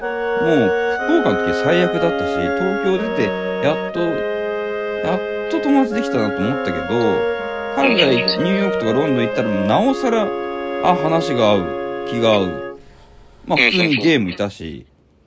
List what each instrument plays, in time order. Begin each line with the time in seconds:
0.00 bassoon A#3, horn A#4, clarinet C#5 F#5
0.97 bassoon C4, horn G#4, clarinet D#5
1.93 bassoon C#4, clarinet F5
2.43 clarinet C#5
2.94 bassoon F#3, horn A#4, clarinet D#5
3.93 bassoon G#3, horn G#4, clarinet C5
5.89 bassoon C#4, clarinet C#5 F5
6.39 bassoon C4
6.86 bassoon A#3, horn A#4
7.38 bassoon G#3
7.84 bassoon F#3, clarinet D#5
8.36 clarinet C5
8.59 clarinet A#4
8.82 bassoon G#3, horn G#4, clarinet C5
9.32 horn D#4, clarinet C#5
9.81 bassoon C#3, horn F4, clarinet G#4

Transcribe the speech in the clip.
もう福岡の時は最悪だったし、東京出て、やっと、やっと友達できたなと思ったけど、海外、ニューヨークとかロンドン行ったら、なおさら、あ、話が合う、気が合う。まあ普通にゲームいたし、